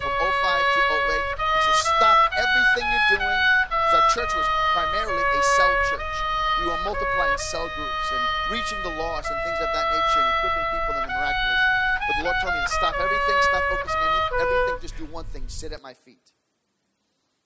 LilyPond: \new Staff \with { instrumentName = "oboe" } { \time 4/4 \tempo 4 = 130 cis''2. dis''4 | e''4 fis''4 gis''4 fis''4 | e''4 dis''2 cis''4~ | cis''4 dis''2 cis''4 |
dis''1 | e''1 | fis''2 gis''8 fis''8 f''8 dis''8 | cis''2 dis''4 b'4 | }